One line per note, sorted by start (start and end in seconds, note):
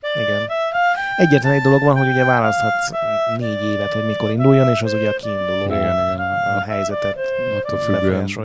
0.02 0.48 D5
0.48 0.73 E5
0.73 0.96 F5
0.96 1.43 G5
1.43 1.91 A5
1.95 2.41 G5
2.41 2.90 F5
2.91 3.39 E5
3.40 4.37 D5
4.37 4.83 E5
4.83 5.19 C5
5.22 5.69 D5
5.69 6.17 E5
6.17 6.65 F5
6.68 6.90 E5
6.90 7.14 D5
7.15 7.63 C5
7.63 8.10 D5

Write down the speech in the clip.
Igen. Egyetlen egy dolog van, hogy ugye választhatsz négy évet, hogy mikor induljon, és az ugye a kiinduló Igen, igen. A, a helyzetet attól függően